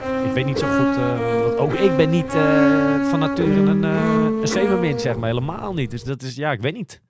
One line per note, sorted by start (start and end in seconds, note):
0.00 0.56 C4
0.59 1.15 C#4
1.15 1.71 A#3
1.72 2.28 C4
2.28 3.40 C#4
3.42 3.96 G3
3.96 4.52 A3
4.53 5.10 A#3